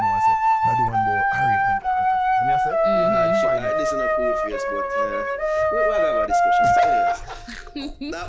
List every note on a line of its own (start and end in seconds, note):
0.00 0.90 A5
0.92 1.81 G5
1.82 2.71 F#5
2.71 3.60 E5
3.61 4.50 D#5
4.51 5.38 C#5
5.38 6.27 D#5
6.28 7.18 F5